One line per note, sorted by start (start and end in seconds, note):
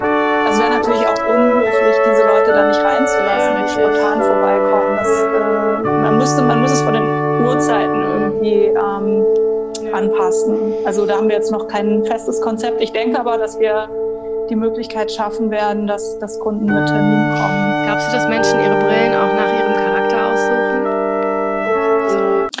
0.00 0.81 D4
0.00 0.81 F#4
0.00 1.22 A4
0.00 0.86 D5
0.84 1.66 C#4
0.84 1.65 E4
0.84 2.48 E5
1.26 1.67 B4
1.65 2.49 A3
1.65 3.32 A4
1.65 2.46 C#5
2.46 2.89 D4
2.46 4.13 D5
2.46 4.15 F#5
2.89 3.30 C#4
3.32 3.74 B3
3.32 5.01 D4
3.75 4.16 A3
4.16 5.00 G3
4.16 5.00 B4
4.16 5.84 E5
5.00 5.84 A3
5.00 5.84 C#4
5.00 18.34 A4
5.84 7.49 D3
5.84 8.32 F#4
5.84 8.34 D5
7.49 8.32 D4
8.32 16.66 A3
8.32 16.65 C#4
8.32 16.67 E5
16.67 18.34 D3
16.67 21.70 D4
16.67 18.34 F#5
18.34 21.66 G3
18.34 21.65 A#4
18.34 20.84 G5
20.84 22.49 E5
21.65 22.49 A3
21.65 22.49 C#4
21.65 22.06 A4
22.07 22.48 G4